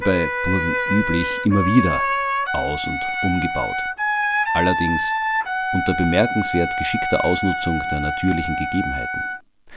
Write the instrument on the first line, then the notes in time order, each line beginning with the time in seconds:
trumpet
0.00 B4
1.50 C#5
2.45 F#5
3.97 G#5
4.45 A5
5.45 F#5